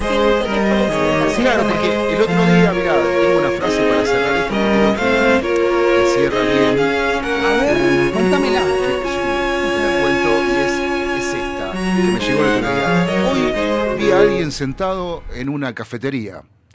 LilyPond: <<
  \new Staff \with { instrumentName = "violin" } { \time 4/4 \tempo 4 = 133 dis''1~ | dis''4 f''4 cis''2 | dis''4 f''4 dis''4 f''4 | cis''2 dis''4 f''4 |
fis''4 gis''4 ais''2 | gis''1~ | gis''2 ais''4 gis''8 fis''8 | f''4 dis''2 cis''4 | }
  \new Staff \with { instrumentName = "violin" } { \time 4/4 c''4 ais'8 c''8 cis''4 c''4~ | c''2 ais'2 | gis'2 ais'4 c''4 | ais'2 gis'2 |
ais'4 cis''2.~ | cis''1~ | cis''2. c''4 | cis''2 c''4 gis'4 | }
  \new Staff \with { instrumentName = "viola" } { \time 4/4 gis'4 ais'4 gis'8 g'8 gis'4~ | gis'4 a'4 f'2 | dis'4 cis'2 c'4 | f'2 dis'4 cis'4~ |
cis'4 f'4 fis'2 | f'1~ | f'2 fis'8 f'8 dis'4 | gis'4 ais'8 fis'8 dis'8 gis'16 fis'16 f'4 | }
  \new Staff \with { instrumentName = "cello" } { \time 4/4 gis4 g4 dis4 gis4~ | gis4 f4 ais2 | c'4 cis'4 g4 a4 | ais2 c'4 cis'4 |
ais4 cis4 fis8 gis8 ais8 b8 | cis'1~ | cis'2 fis4 gis4 | cis8 f8 fis8 dis8 gis4 cis4 | }
>>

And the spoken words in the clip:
Sin teléfono y sin internet. claro, Internet. porque el otro día, mira, tengo una frase para cerrar esto que creo que, mm, que cierra bien. A este, ver, que- contámela. Que, sí, te la cuento y es, es esta, que me llegó el otro día. Hoy vi a alguien sentado en una cafetería,